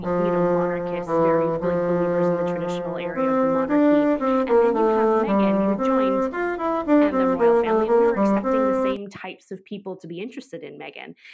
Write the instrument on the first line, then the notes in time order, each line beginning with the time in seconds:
bassoon
0.03 F3
1.06 E3
1.60 F3
3.14 C4
3.67 D4
4.19 C4
4.48 A#3
4.73 A3
5.26 G3
5.77 C4
6.32 F4
6.58 E4
6.86 D4
7.11 C4
7.38 A#3
7.64 A3
7.87 A#3
8.15 G3
8.42 C4